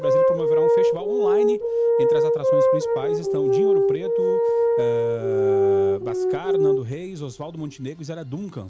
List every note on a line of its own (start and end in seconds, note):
0.00 0.37 C5
0.37 0.97 A#4
0.99 1.59 G#4
1.61 2.40 A#4
2.40 2.80 C5
2.80 3.00 A#4
3.00 3.20 G#4
3.22 3.99 G4
3.99 5.19 A#4
5.19 5.99 G4
6.00 6.40 F#4
6.43 6.83 G4